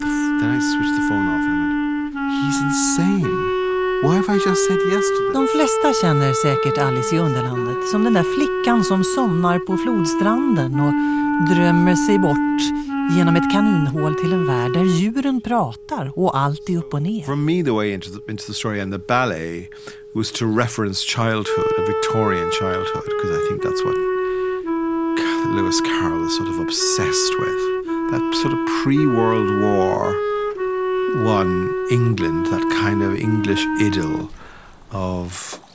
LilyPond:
\new Staff \with { instrumentName = "clarinet" } { \time 4/4 \tempo 4 = 56 d'2 cis'4 fis'4 | g'4 a'2 fis'4~ | fis'4 e'4 d'2 | cis'4 fis'4 gis'2~ |
gis'1 | a'4. gis'8 fis'4 e'4~ | e'4 fis'4 e'4 fis'4 | gis'8 fis'4. e'4 dis'4 | }